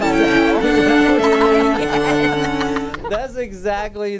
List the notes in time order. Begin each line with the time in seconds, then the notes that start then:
0.00 C#4 E4 A4 A5
0.12 G5
0.61 D4 F#5
1.18 A3 C#4 E5
1.76 D3 D4 F#5
2.32 C#4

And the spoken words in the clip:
the photo? exactly what I was. yes. That's exactly